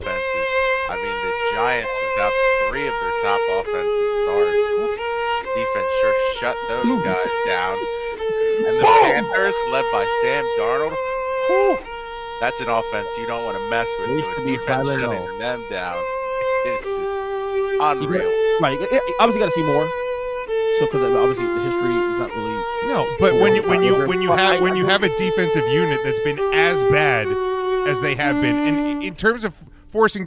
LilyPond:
\new Staff \with { instrumentName = "violin" } { \time 4/4 \tempo 4 = 66 c''4 ais'4 c''4 ais'4 | gis'4. ais'8 c''4 ais'4~ | ais'4 a'4 ais'2 | c''4 ais'2.~ |
ais'4. c''4 g'4. | a'8 b'2 a'8 g'8 f'8~ | f'8 ais'4 a'8 g'8 fis'4 a'8~ | a'4 g'4 fis'4 d'4 | }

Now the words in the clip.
offenses. I mean, the Giants without three of their top offensive stars, poof, defense sure shut those guys down. And the Panthers, led by Sam Darnold, whew, that's an offense you don't want to mess with. They So a be defense shutting oh. them down is just You got- unreal. right. It- it- obviously, got to see more. So, because uh, obviously the history is not really No, but when you when you when you have I- when I you don't have a defensive unit that's been as bad as they have been, and in terms of forcing